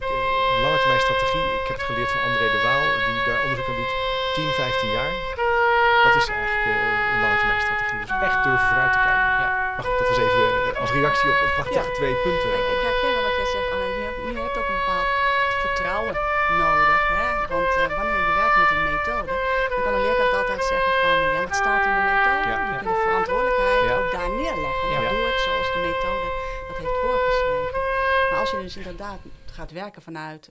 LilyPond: \new Staff \with { instrumentName = "oboe" } { \time 4/4 \tempo 4 = 67 c''2 cis''2 | c''2 ais'4 gis'4~ | gis'4 fis'2 b'4 | cis''4 b'2. |
cis''2 d''4. c''8 | d''4. c''8 b'4 c''4 | g'4. a'8 b'4 c''4~ | c''2 b'4 c''4 | }